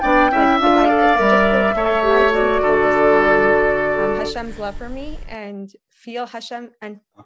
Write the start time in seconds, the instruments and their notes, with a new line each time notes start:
0.00 bassoon B3, clarinet D4, oboe D5, flute G5
0.30 bassoon C#4, clarinet E4, oboe E5
0.59 bassoon D4, clarinet F4, flute F5
0.87 clarinet A4, oboe D5
1.16 bassoon G3, clarinet A#4, flute E5
1.74 bassoon A3, clarinet A4, oboe C#5
2.03 clarinet G4
2.31 clarinet F#4, flute D5
2.61 bassoon D3, oboe A4